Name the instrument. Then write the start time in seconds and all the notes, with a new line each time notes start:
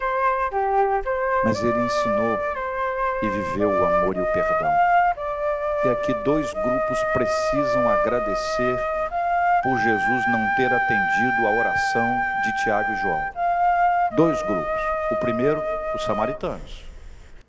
flute
0.00 C5
0.51 G4
1.04 C5
1.54 D5
2.55 C5
3.59 D5
4.13 D#5
4.62 F5
5.16 D5
6.53 D#5
7.56 D5
8.06 D#5
9.10 F5
9.61 G5
13.34 F5
14.10 D#5